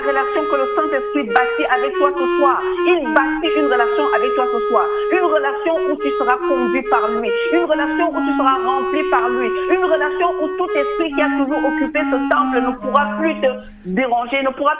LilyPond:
\new Staff \with { instrumentName = "clarinet" } { \time 4/4 \tempo 4 = 141 gis'2. ais'4 | gis'8 fis'8 f'4 fis'8 f'8 dis'4 | gis'1~ | gis'4. fis'8 gis'4 f'4 |
gis'4 ais'4 dis'4 cis'4 | fis'1~ | fis'4 gis'4 cis'4 dis'4 | cis'4 c'4 gis2 | }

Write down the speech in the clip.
relation que le Saint-Esprit bâtit avec toi ce soir. Il bâtit une relation avec toi ce soir. Une relation où tu seras conduit par lui. Une relation où tu seras rempli par lui. Une relation où tout esprit qui a toujours occupé ce temple ne pourra plus te déranger, ne pourra